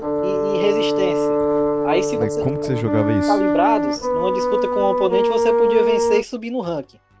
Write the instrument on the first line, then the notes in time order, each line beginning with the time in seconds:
bassoon
0.00 D3
2.84 D4
4.00 B3
5.09 A#3